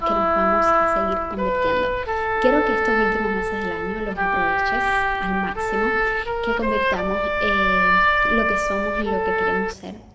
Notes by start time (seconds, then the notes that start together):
0.00 E4
1.37 B4
2.06 A4
4.15 G4
5.55 A4
6.25 A#4
6.62 C5
6.97 D5
9.05 A4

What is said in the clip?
que nos vamos a seguir convirtiendo. Quiero que estos últimos meses del año los aproveches al máximo, que convirtamos eh, lo que somos en lo que queremos ser